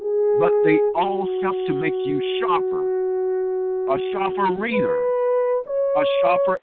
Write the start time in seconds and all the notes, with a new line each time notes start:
0.00 G#4
0.95 F#4
4.70 B4
5.66 C#5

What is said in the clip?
but they all help to make you sharper, a sharper reader, a sharper